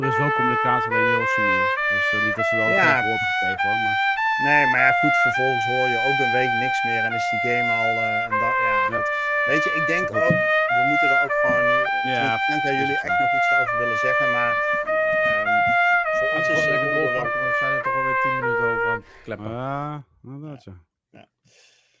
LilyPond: \new Staff \with { instrumentName = "trumpet" } { \time 4/4 \tempo 4 = 101 a'4. b'8 c''4 d''4 | e''4 fis''4 g''4 a''4 | f''4 g''2. | f''2 c''4 d''4~ |
d''4 dis''4 f''4 d''4 | g''2 f''4 d''4~ | d''4 dis''4 f''4 dis''4~ | dis''4 d''4 c''4 ais'4 | }